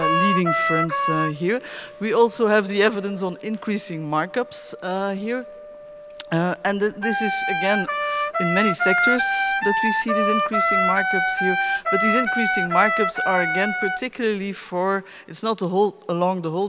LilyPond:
\new Staff \with { instrumentName = "trumpet" } { \time 4/4 \tempo 4 = 137 cis''4 e''4 cis''4 d''4~ | d''1~ | d''1~ | d''1 |
g''2 d''4 e''4 | f''4 g''4 a''4 d''4 | e''4 fis''4 g''4 e''4 | fis''4 e''4 fis''2 | }